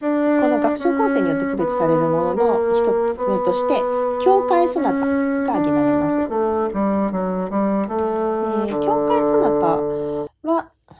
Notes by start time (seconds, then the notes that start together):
0.01 D4
0.78 C#4
1.58 B3
2.35 A#3
3.16 B3
4.74 C#4
5.52 D4
6.29 A3
6.73 G3
7.11 F#3
7.50 G3
7.88 A3
8.68 D3